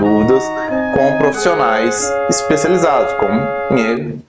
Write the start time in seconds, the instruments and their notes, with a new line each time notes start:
0.00 tuba D#4, trombone F#4, horn D#5, trumpet A#5
0.68 tuba C4, trombone D#4, trumpet G#5
1.32 tuba G#3, trombone G#4, trumpet F#5
1.39 horn C5
1.99 tuba C#4, horn C#5, trumpet F5